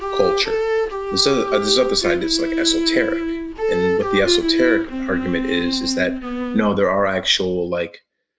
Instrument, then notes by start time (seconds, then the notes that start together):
viola
0.00 G4
0.45 A4
0.90 G4
2.02 F4
2.19 E4
3.58 A4
4.02 G4
4.24 F4
4.41 E4
4.89 C4
6.21 B3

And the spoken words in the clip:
culture. There's other, uh, there's other side that's like esoteric. And what the esoteric argument is is that no, there are actual like